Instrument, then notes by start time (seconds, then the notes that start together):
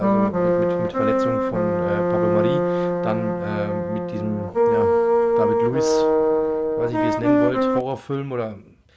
bassoon
0.00 G3
0.32 F3
0.92 C4
1.52 F3
4.54 A#3
5.71 D#3
6.92 D#4
7.22 D4
7.53 C4